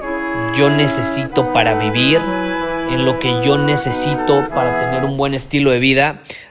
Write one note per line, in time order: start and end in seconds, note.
0.00 0.63 C#3
0.00 1.29 E4
0.00 1.29 G#4
0.00 0.62 C#5
0.62 1.27 C#4
0.62 1.26 E5
1.29 1.61 B3
1.29 1.93 D#4
1.29 3.51 B4
1.29 1.90 F#5
1.61 1.93 A3
1.90 2.24 G#3
1.90 3.84 E4
1.90 3.18 G#5
2.24 2.56 F#3
2.58 3.22 E3
3.21 3.82 B3
3.21 4.47 F#5
3.51 3.83 F#4
3.82 4.46 B2
3.82 4.49 D#4
3.82 4.17 B4
4.17 4.49 A4
4.47 5.13 E3
4.47 5.14 B3
4.47 5.14 G#4
4.47 5.11 E5